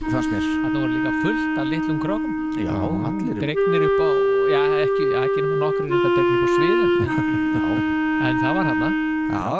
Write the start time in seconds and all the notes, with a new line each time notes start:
0.01 D#4
3.53 G4
5.88 F4
7.06 D#4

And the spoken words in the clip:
fannst mér. Þarna voru líka fullt af litlum krókum já, allir. Dregnir upp á, já ekki, já, ekki nema nokkri reynda dregnir upp á sviðin. Já, en það var þarna. Já,